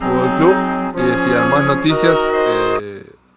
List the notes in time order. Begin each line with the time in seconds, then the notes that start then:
0.00 F#3 C4 D#4 G#4
0.92 F3 C#4 G#4 C#5
1.87 D#3 F#4 A#4 D#5
2.32 C5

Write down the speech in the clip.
Football Club y decían más noticias eh,